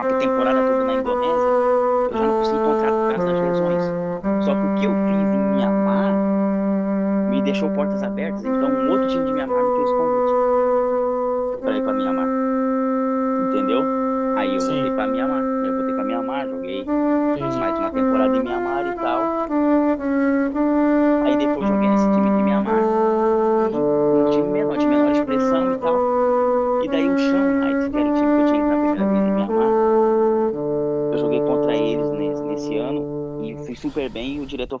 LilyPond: \new Staff \with { instrumentName = "bassoon" } { \time 4/4 \tempo 4 = 57 c'4 b4 a4 f4 | g1 | c'4 b2 c'4~ | c'1 |
d'8 e'8 c'8 f'8 e'8 d'8 cis'8 d'8~ | d'8 g4 a4 d4 d'8 | c'8 b4 cis'4 d'4 g8 | a4 d2. | }